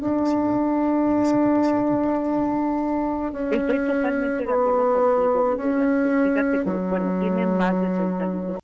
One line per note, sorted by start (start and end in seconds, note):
0.00 3.32 D4
3.32 4.43 C#4
4.45 5.56 B3
5.57 6.65 C#4
6.65 8.59 F#3